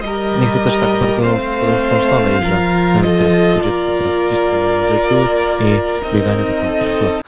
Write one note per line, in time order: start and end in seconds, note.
0.00 1.22 G3
0.00 1.21 G4
0.00 1.21 A#4
0.00 1.20 D#5
1.21 2.39 A3
1.21 2.41 C4
1.21 2.41 C5
1.21 3.02 F5
2.39 3.59 F3
2.39 6.00 F4
2.39 3.03 A#4
3.02 3.63 A4
3.02 3.61 D#5
3.61 6.01 A#3
3.61 6.63 A#4
3.61 6.01 D5
6.02 7.22 C4
6.02 7.22 D#4
6.02 7.22 D#5
6.63 7.22 A4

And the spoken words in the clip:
nie chcę też tak bardzo w, w tą stronę iść, że wiem, teraz tylko dziecko, teraz dziecko moje życiu i bieganie to tam. Pff.